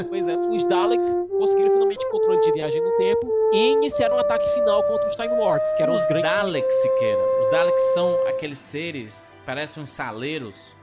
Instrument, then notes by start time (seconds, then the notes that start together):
horn
0.00 F4
1.29 G4
1.96 C5
2.10 A4
2.60 A#4
3.25 A4
3.90 D5
5.18 D#5
6.51 C5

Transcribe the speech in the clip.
Pois é, os Daleks conseguiram finalmente controle de viagem no tempo e iniciaram um ataque final contra os Time Lords, que eram os, os grandes... Daleks, Siqueira. Os Daleks são aqueles seres, parecem uns saleiros.